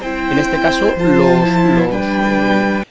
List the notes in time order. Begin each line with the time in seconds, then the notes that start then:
0.00 C4 E4 C5 G5
0.95 F3 F4 A5
1.42 E4
1.89 G3 D4 B4 G5